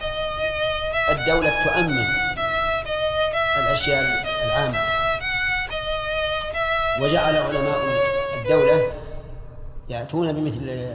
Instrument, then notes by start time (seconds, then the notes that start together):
violin
0.00 D#5
0.93 E5
1.17 F#5
1.41 G#5
1.88 F#5
2.36 E5
2.85 D#5
3.33 E5
3.80 F#5
4.24 D#5
4.73 E5
5.20 F#5
5.69 D#5
6.53 E5
7.00 D#5
7.51 C#5
8.44 B4